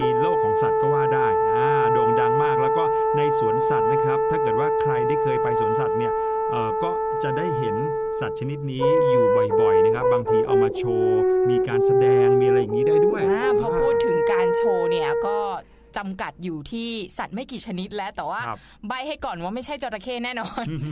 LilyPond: \new Staff \with { instrumentName = "horn" } { \time 4/4 \tempo 4 = 123 a'1~ | a'1~ | a'1~ | a'1~ |
a'2 b'4. a'8~ | a'8 b'8 a'8 g'8 fis'2 | g'2 gis'4 g'8 gis'8 | ais'1 | }